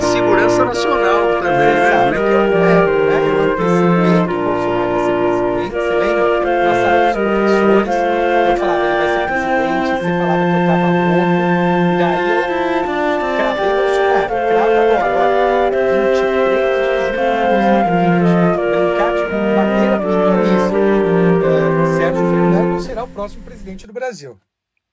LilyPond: <<
  \new Staff \with { instrumentName = "flute" } { \time 4/4 \tempo 4 = 84 ais'4 d''4 f''4 dis''8 d''8 | c''2 ais'2 | d''4 f''4 dis''4 f''4 | g''2 a''2~ |
a''2. g''4 | f''2 e''2 | f''4. dis''8 d''4 dis''4 | d''8 c''8 ais'4 c''4 a'4 | }
  \new Staff \with { instrumentName = "clarinet" } { \time 4/4 f'4 ais'4 c''4 ais'4~ | ais'4 a'4 f'2 | ais'4 c''4 ais'4 c''4 | d''4 c''2.~ |
c''2 d''2 | c''4 d''4 c''2~ | c''4 ais'8 a'8 ais'2 | a'4 g'2 f'4 | }
  \new Staff \with { instrumentName = "horn" } { \time 4/4 d'4 f'2 g'4~ | g'4 f'8 dis'8 d'2 | f'2 g'4 f'4~ | f'4 e'4 f'2~ |
f'2. g'4 | a'4 g'2. | c'4 f'2 ais8 c'8 | d'2 c'2 | }
  \new Staff \with { instrumentName = "cello" } { \time 4/4 ais,4 ais4 a4 g8 f8 | dis4 f4 ais,2 | ais4 a4 g4 a4 | ais4 c'4 f2~ |
f4 f'8 e'8 d'8 c'8 ais4 | a4 b4 c'4~ c'16 ais8. | a8 g8 f4 ais4 g4 | fis4 g8 f8 e4 f4 | }
>>